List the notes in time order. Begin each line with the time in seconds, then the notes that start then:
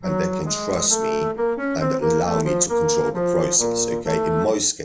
0.02 F#3
0.45 G#3
0.89 A3
1.36 A#3
1.56 C#4
1.80 C4
2.00 A#3
2.25 A3
2.43 F3
2.68 A#3
3.13 F3
3.57 A#2
4.05 A3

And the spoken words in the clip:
and they can trust me and allow me to control the process. Okay. In most